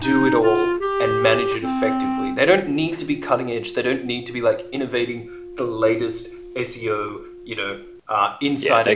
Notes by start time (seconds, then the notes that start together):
0.01 D#4
0.41 F4
0.79 G4
1.60 C4
2.40 F4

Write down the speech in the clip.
do it all and manage it effectively. They don't need to be cutting edge. They don't need to be like innovating the latest SEO, you know, uh, yeah, they